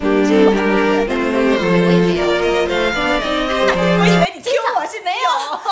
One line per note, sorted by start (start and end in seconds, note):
0.00 1.08 G3
0.00 0.28 A#3
0.00 0.52 D4
0.00 0.29 G4
0.28 0.52 C4
0.28 0.55 A4
0.52 1.06 D4
0.52 1.05 G4
0.52 1.07 A#4
1.06 1.61 A3
1.06 1.58 C4
1.06 1.33 F4
1.06 2.15 C5
1.33 1.60 G4
1.58 2.14 F3
1.58 2.92 F4
1.58 2.14 A4
2.14 2.68 A#3
2.14 2.66 A#4
2.14 2.41 D5
2.41 2.68 D#5
2.66 2.93 A3
2.66 2.93 C5
2.66 3.20 F5
2.93 3.19 B3
2.93 3.22 D4
2.93 3.47 D5
3.20 3.74 C4
3.20 3.48 D#4
3.20 3.73 D#5
3.47 3.75 G4
3.47 4.01 C5
3.74 4.25 F3
3.74 4.25 G#4
3.74 3.98 D5
3.98 4.25 F5
4.05 4.25 D5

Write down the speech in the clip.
其实我还没有什么未来打算，我没有特别、嗯，我也没。有特别未来的，就是。嗯我以为你听我是没有，